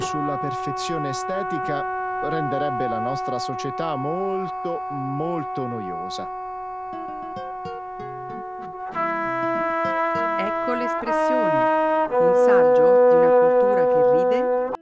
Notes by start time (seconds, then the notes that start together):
0.00 F#4
8.94 E4
11.05 D#4
12.09 B3